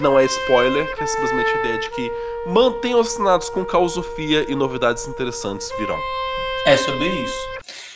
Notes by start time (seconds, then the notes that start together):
0.00 C5
0.97 A4
1.90 A#4
5.69 C5